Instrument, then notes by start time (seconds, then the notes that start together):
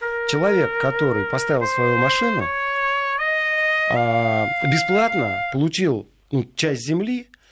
trumpet
0.01 A#4
1.60 C5
2.40 C#5
3.18 D#5
3.95 F5